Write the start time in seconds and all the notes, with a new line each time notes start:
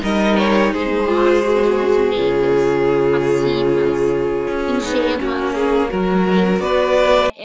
0.00 G3 D#4 A#4 D#5
0.37 C#5
0.72 G#3 G#4 C5
1.07 F4
1.43 F#4
2.15 C#3 F4 C#5
4.47 C#4
4.82 B3 D#4
5.16 C#4 F#4
5.22 A#3
5.54 G#4
5.89 F#3 F#4 A#4
6.58 B3 B4 D5